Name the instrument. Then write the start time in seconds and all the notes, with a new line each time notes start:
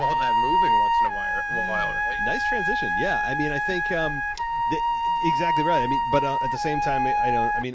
flute
0.00 A#5
1.08 G#5
4.37 A#5
6.54 G#5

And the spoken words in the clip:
all that moving once in a while, while right? Nice transition. Yeah, I mean, I think um, the, exactly right. I mean, but uh, at the same time, I know, I mean,